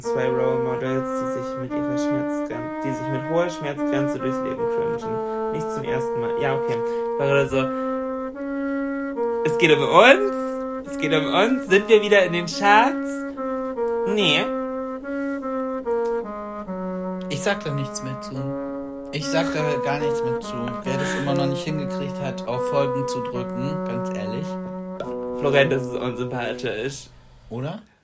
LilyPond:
\new Staff \with { instrumentName = "bassoon" } { \time 4/4 \tempo 4 = 72 ais4 c'4 d'4 dis'4~ | dis'8 d'8 c'8 ais8 a4 ais4~ | ais4 c'4 cis'4 ais4 | c'4 cis'4 gis4 cis'4 |
c'8 ais8 c'4 cis'8 c'8 ais8 gis8 | fis4 gis4 cis4 cis'8 b8 | ais8 gis8 fis8 f8 fis4 b4 | fis2 b,2 | }